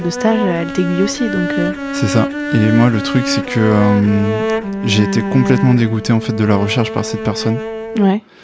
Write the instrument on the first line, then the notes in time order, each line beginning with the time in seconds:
cello
0.00 B3
0.56 C#4
1.16 D4
1.75 C#4
2.31 D4
2.89 C#4
3.44 B3
4.05 A3
4.62 G3
5.77 A3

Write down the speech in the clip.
de stage elle t'aiguille aussi donc euh. c'est ça. Et moi le truc c'est que j'ai été complètement dégoûté en fait de la recherche par cette personne. Ouais.